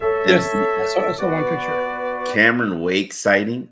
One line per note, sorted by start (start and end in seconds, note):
0.00 1.17 A3
0.00 1.19 A4
0.00 1.20 C#5
0.00 1.18 E5
1.18 2.36 B3
1.18 2.36 F#4
1.18 2.36 B4
1.18 2.36 D5